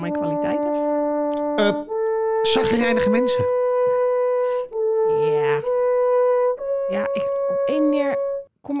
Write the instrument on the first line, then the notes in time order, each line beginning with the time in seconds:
horn
0.00 D4
1.87 A4
2.80 B4
4.71 A4
5.62 B4
6.58 C#5